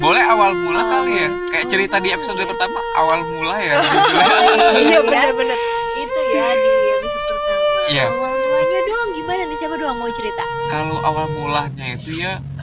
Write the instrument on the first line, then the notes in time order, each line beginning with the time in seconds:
violin
0.00 F4
1.87 A#4
4.22 A4
5.15 A#4
6.09 C5
7.02 D5
7.95 C5
8.91 A#4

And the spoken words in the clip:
Boleh awal mula Awal kali ya. Kayak Awal cerita di mula episode ya. pertama awal mula ya. Iya Ya. benar-benar. itu ya di episode pertama Iya. awal mulanya dong gimana nih siapa doang mau cerita Kalau awal mulanya itu ya